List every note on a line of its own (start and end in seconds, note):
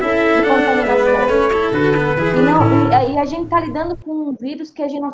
0.00 0.42 C#4
0.00 0.43 E4
0.00 0.86 A4
0.00 0.43 E5
0.42 0.84 D4
0.42 0.86 D4
0.42 0.82 F#5
0.82 1.27 G#3
0.82 1.29 B3
0.82 1.51 B4
0.82 1.04 E5
1.05 1.27 D5
1.27 1.70 A3
1.27 1.50 C#4
1.27 1.71 C#5
1.52 1.72 E4
1.52 2.17 A4
1.71 2.14 D3
1.71 1.94 F#4
1.71 2.59 B4
1.96 2.17 B3
2.16 2.58 E3
2.16 2.35 E4
2.16 2.58 G#4
2.35 2.56 D4
2.57 3.01 A2
2.57 3.00 C#4
2.57 3.01 E4
2.57 3.02 A4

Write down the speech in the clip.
de contaminação. E, não, e, e a gente está lidando com um vírus que a gente não